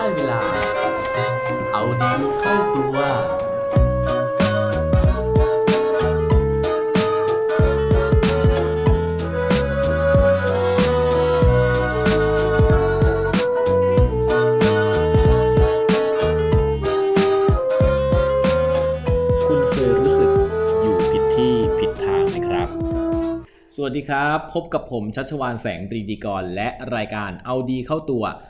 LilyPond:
\new Staff \with { instrumentName = "horn" } { \time 4/4 \tempo 4 = 82 c''2. gis'4 | cis''2. a'4~ | a'1~ | a'8. b'8 cis''4 b'4.~ b'16~ |
b'16 a'2 b'4 a'8.~ | a'2. g'4 | c''2 b'4 g'4 | a'2 g'8 f'8 e'4 | }